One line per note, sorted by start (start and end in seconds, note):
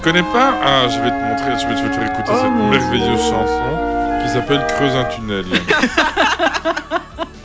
0.00 0.76 G#3
0.00 0.75 D#4
0.00 0.74 C5
0.00 0.39 G#5
0.41 0.75 F#5
0.75 1.51 C#3
0.75 2.23 C#4
0.75 2.99 G#4
0.75 1.86 F5
1.51 2.24 C#4
1.87 2.24 F#5
2.23 2.98 C4
2.23 3.71 D#4
2.23 2.96 G#5
2.96 3.71 A#3
2.96 4.09 A#4
2.96 3.71 F#5
3.71 4.43 A#2
3.71 4.47 D4
3.71 4.44 F5
4.09 4.46 G#4
4.43 5.17 D#3
4.43 5.21 A#3
4.43 5.20 G4
4.43 5.18 D#5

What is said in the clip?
connais pas? Ah, je vais te montrer, je vais, je vais te faire écouter Oh, cette merveilleuse Dieu. chanson qui s'appelle Creuse un tunnel.